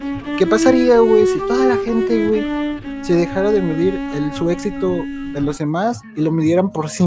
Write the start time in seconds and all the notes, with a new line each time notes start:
0.00 C#4
0.25 D4
0.44 E4
0.94 F#4
1.38 G4
1.88 F#4
2.09 E4
2.33 D4
2.83 C#4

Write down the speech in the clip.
¿Qué pasaría, güey, si toda la gente, güey, se dejara de medir el, su éxito de los demás y lo midieran por sí